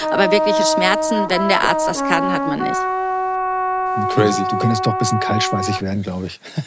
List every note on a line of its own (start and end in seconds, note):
0.00 1.29 D#4
1.31 1.63 E4
1.65 1.94 D#4
1.94 2.59 C#4
2.59 5.81 F#4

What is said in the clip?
Aber wirkliche Schmerzen, wenn der Arzt das kann, hat man nicht. Crazy. Du könntest doch ein bisschen kaltschweißig werden, glaube ich.